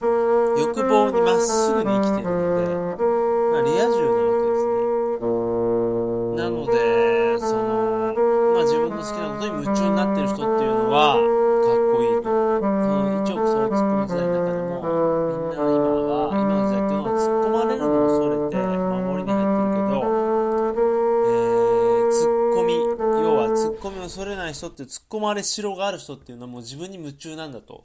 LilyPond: \new Staff \with { instrumentName = "bassoon" } { \time 4/4 \tempo 4 = 81 ais4 c'8 ais8 a8 g8 f4 | ais2. ais,4~ | ais,4 ais4 a4 ais4 | gis4 g4 a4 ais4~ |
ais8 a8 g4 a8 g8 f4 | e4 d4 g4 a4 | d4 fis4 g4 a4 | ais2. a4 | }